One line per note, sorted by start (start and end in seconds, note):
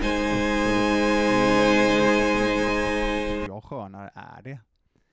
0.00 3.46 G#3
0.00 3.46 D#4
0.00 3.46 C5
0.00 3.46 G#5